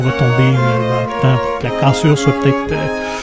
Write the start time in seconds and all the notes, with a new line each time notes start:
0.00 A#3 C#4 C#5 F#5
0.26 D#4
0.52 A3 F4 C5 F5
0.80 D#5
1.07 A#3 A#4 C#5
1.62 C4 D#4 G#4 D#5
1.87 F5
2.02 F#5
2.15 C#4 F5
2.40 C#5
2.69 C4 D#4 G#5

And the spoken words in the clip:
va tomber euh, dans le temps, pour que la cassure soit peut-être euh,